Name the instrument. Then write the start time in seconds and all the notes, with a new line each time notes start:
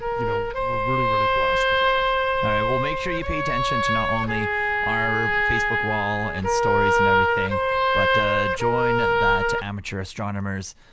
oboe
0.00 A#4
0.54 C5
3.21 C#5
4.27 G#4
6.43 A#4
7.50 C5
8.59 A#4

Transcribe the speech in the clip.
you know, we're really, really blessed with that. All right. Well, make sure you pay attention to not only our Facebook wall and stories and everything, but uh, join that amateur astronomers